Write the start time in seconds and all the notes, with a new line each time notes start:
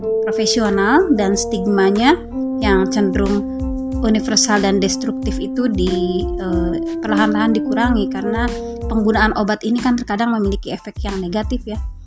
0.00 A3
1.15 A#3
2.32 C4
5.87 F4
6.47 E4
7.06 D4
7.64 C4
8.21 A#3